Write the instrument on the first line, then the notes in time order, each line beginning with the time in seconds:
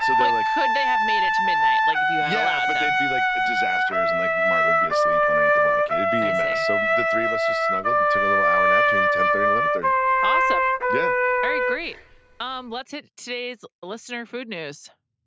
trumpet
0.00 A5
1.94 F#5
3.91 E5
4.90 D5
5.89 E5
7.84 D5
9.82 C5
10.81 B4